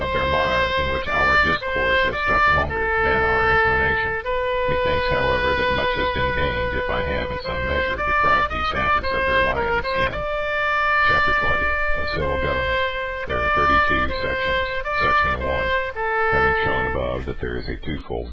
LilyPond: \new Staff \with { instrumentName = "oboe" } { \time 4/4 \tempo 4 = 113 c''2 d''4 c''4 | d''4 a'2. | b'1~ | b'2 c''4 d''4 |
dis''8 d''8 c''4 ais'8 c''8 d''4~ | d''2. c''4~ | c''4 d''4. c''4. | d''4 c''4 a'2 | }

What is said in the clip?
of their mire, in which our discourse has stuck longer than our inclination. Methinks, however, that much has been gained if I have in some measure deprived these asses of their lion skin. Chapter 20 of Civil Government. There are 32 sections. Section 1 having shown above that there is a twofold